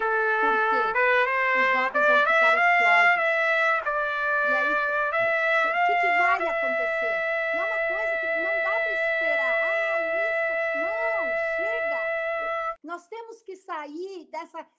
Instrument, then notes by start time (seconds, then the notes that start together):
trumpet
0.00 A4
0.94 B4
1.26 C5
1.94 D5
2.25 E5
2.56 F5
3.17 E5
3.85 D5
5.12 E5
5.73 F5
6.39 E5